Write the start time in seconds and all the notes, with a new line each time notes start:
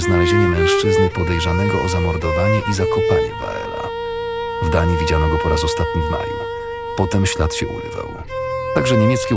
0.01 F4
0.55 G4
0.82 A4
1.10 A#4
2.21 C5
2.60 A#4
2.78 A4
3.29 A#4
8.28 C5